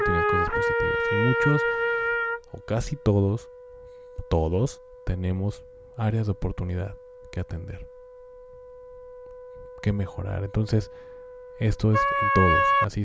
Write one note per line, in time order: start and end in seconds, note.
0.00 0.48 G#4
0.51 2.40 A#4
2.40 11.92 B4
11.92 12.84 C#5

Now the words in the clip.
tienes cosas positivas. Y muchos, o casi todos, todos tenemos áreas de oportunidad que atender, que mejorar. Entonces, esto es en todos. Así